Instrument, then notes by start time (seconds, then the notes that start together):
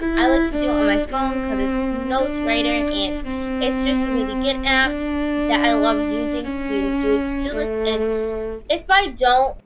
viola
0.00 E4
0.52 D4
1.10 C4
2.18 D4
3.24 C4
4.84 D4
6.43 C#4
7.52 A3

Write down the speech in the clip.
I like to do it on my phone because it's Notes Writer and it's just a really good app. that I love using to do to do list. And if I don't,